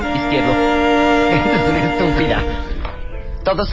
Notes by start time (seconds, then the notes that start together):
0.00 A#3 D4 A#4 F5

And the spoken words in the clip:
izquierdo. Esto es una estúpida. Todos